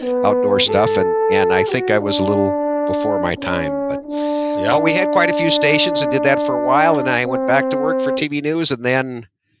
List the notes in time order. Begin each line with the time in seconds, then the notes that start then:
0.00 B3
0.66 A4
1.68 F#4
1.99 D4
3.35 C#4
4.02 D4
7.22 C4